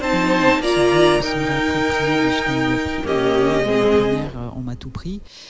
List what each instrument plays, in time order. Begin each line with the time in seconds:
0.00 cello C4, viola D#4, violin C5 A5
0.59 cello A#3, viola F4, violin D5 A#5
1.20 cello D#4, viola D#4, violin A#4 G5
3.03 viola A#3, cello C#4, violin G4 D#5
3.63 cello G#3, viola C4, violin G#4